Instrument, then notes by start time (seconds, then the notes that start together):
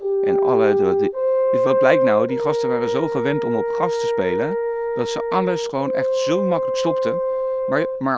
horn
0.00 G4
1.13 C5
2.28 A#4
5.76 C5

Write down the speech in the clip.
En alle... Dus wat blijkt nou? Die gasten waren zo gewend om op gras te spelen... dat ze alles gewoon echt zo makkelijk stopten. Maar, maar